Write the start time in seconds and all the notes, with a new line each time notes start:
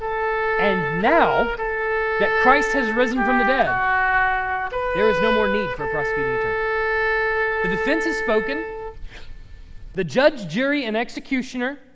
0.00 A4
1.04 A#4
1.57 A4
3.15 G4
3.65 F#4
4.71 B4
5.78 A4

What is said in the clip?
And now that Christ has risen from the dead, there is no more need for a prosecuting attorney. The defense has spoken. The judge, jury, and executioner,